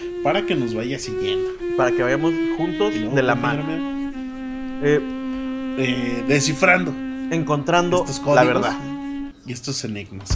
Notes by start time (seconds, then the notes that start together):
0.00 F4
1.03 F#4
1.59 F4
2.08 E4
2.57 D#4
3.10 C#4
4.12 C4
7.75 C#4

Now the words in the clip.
para que nos vaya siguiendo. Para que vayamos juntos luego, de la mano. Eh, eh, descifrando encontrando estos la códigos verdad. y estos enigmas.